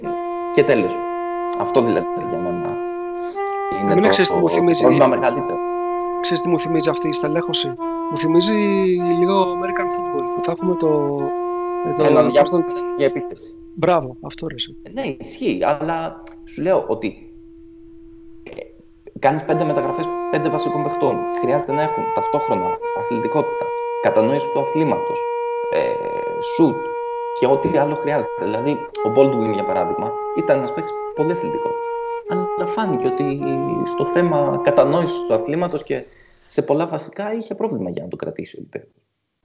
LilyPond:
\new Staff \with { instrumentName = "saxophone" } { \time 4/4 \tempo 4 = 54 f'2. g'4 | f'2. e'4 | f'4. e'8 f'2 | e'1~ |
e'4. f'2 a'8~ | a'8 ais'2.~ ais'8~ | ais'2 gis'2 | ais'4 gis'8 fis'8 f'2 | }